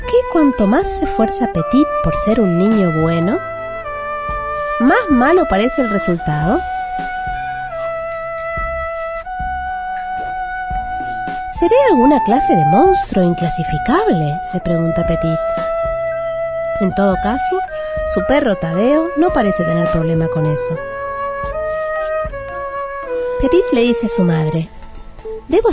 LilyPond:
\new Staff \with { instrumentName = "flute" } { \time 4/4 \tempo 4 = 78 b'4 g'4 d''4 e''4~ | e''4 d''2 e''4 | fis''2 e''2 | fis''2. a''4 |
g''4 fis''2 e''4~ | e''2 fis''4 dis''4 | cis''4 dis''4 b'4 cis''4 | dis''4 cis''4 b'4 ais'4 | }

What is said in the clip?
qué cuanto más se esfuerza Petit por ser un niño bueno, más malo parece el resultado? ¿Seré alguna clase de monstruo inclasificable? se pregunta Petit. En todo caso, su perro Tadeo no parece tener problema con eso. Petit le dice a su madre, Debo